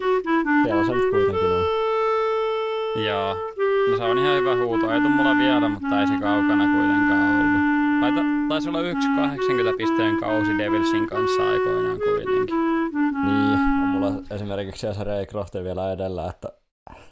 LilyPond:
\new Staff \with { instrumentName = "clarinet" } { \time 4/4 \tempo 4 = 135 fis'8 e'8 d'8 e'8 fis'8 g'8 a'4~ | a'1 | g'4 fis'4. e'8 d'4~ | d'4 cis'4 d'2~ |
d'1 | cis'4 fis'4 e'4 dis'4 | e'4 fis'2 gis'8 fis'8 | e'4 d'8 cis'2~ cis'8 | }